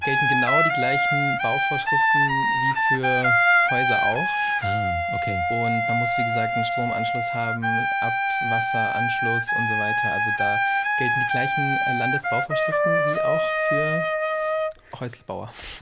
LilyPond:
\new Staff \with { instrumentName = "trumpet" } { \time 4/4 \tempo 4 = 130 gis''4 e''8 f''4. g''4 | a''4 ais''4 a''8 g''8 f''4 | g''4 gis''4 f''2~ | f''1~ |
f''8 g''2.~ g''8~ | g''8 gis''2 g''4 gis''8~ | gis''8 g''2 f''8 dis''8 d''8~ | d''8 dis''2.~ dis''8 | }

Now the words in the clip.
gelten genau die gleichen Bauvorschriften wie für Häuser auch. Ah, okay. Und man muss, wie gesagt, einen Stromanschluss haben, Abwasseranschluss und so weiter. Also da gelten die gleichen äh, Landesbauvorschriften wie auch für Häuslebauer.